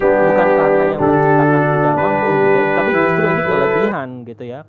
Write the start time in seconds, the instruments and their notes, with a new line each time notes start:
0.00 tuba G3, trombone B3, horn D4, trumpet G4
0.97 tuba D3, trombone D4, horn G4, trumpet A4
1.45 horn F#4
1.95 tuba G3, horn G4, trumpet B4
2.92 tuba E3, trombone E4
3.45 tuba F#3, horn A4